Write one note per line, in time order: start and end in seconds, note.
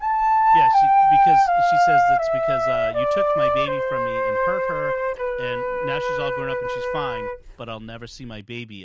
0.00 0.73 A5
0.73 1.47 G5
1.47 2.19 F5
2.19 2.93 E5
2.93 3.67 D5
3.67 5.15 C5
5.17 7.39 B4